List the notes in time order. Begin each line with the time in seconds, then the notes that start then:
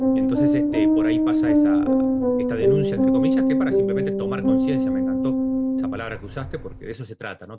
0.00 C4
0.34 D4
0.73 D#4
1.46 D4
1.85 C4
2.21 B3
2.61 G3
2.97 C4
3.69 G3
4.43 C4